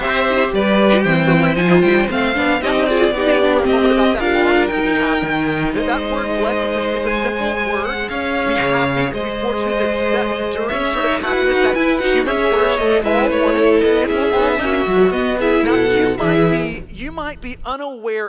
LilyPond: <<
  \new Staff \with { instrumentName = "violin" } { \time 4/4 \tempo 4 = 115 e''4 d''4 g''4 gis''8 g''8 | f''4 dis''8 d''4. dis''4 | f''4 g''2 dis''4~ | dis''4. gis''4. fis''8 f''8~ |
f''4. dis''2~ dis''8~ | dis''8 e''4 fis''4 gis''8 fis''8 e''8~ | e''8 dis''8 e''8 cis''4 dis''8 e''4~ | e''4 dis''8 e''8 fis''4 e''4 | }
  \new Staff \with { instrumentName = "violin" } { \time 4/4 c''4 b'4 c''2~ | c''4 g'8 gis'8 g'2 | ais'2. c''4~ | c''2.~ c''8 cis''8~ |
cis''4. c''2~ c''8~ | c''8 cis''4 b'2 cis''8~ | cis''4 b'4 a'4 gis'4 | fis'4. gis'8 a'4 gis'4 | }
  \new Staff \with { instrumentName = "viola" } { \time 4/4 g'2 c'4 f'4 | c'8 d'8 dis'8 f'8 dis'8 d'8 c'4 | f'4 dis'2.~ | dis'4.~ dis'16 gis'2~ gis'16~ |
gis'1~ | gis'4. fis'4 e'8 fis'8 gis'8~ | gis'8 a'8 e'2~ e'8 dis'8 | cis'8 fis'8 b8 e'4 dis'8 e'4 | }
  \new Staff \with { instrumentName = "cello" } { \time 4/4 c'4 g4 e4 f8 g8 | a8 b8 c'4 b4 c'4 | d'4 dis'4 dis4 gis4~ | gis2.~ gis8 cis'8~ |
cis'8 cis4 gis2~ gis8~ | gis8 cis'8 dis'8 e'8 dis'8 e'8 dis'8 cis'8 | b8 a8 gis8 a4 b8 cis'8 b8 | ais8 fis8 b4 b,4 e4 | }
>>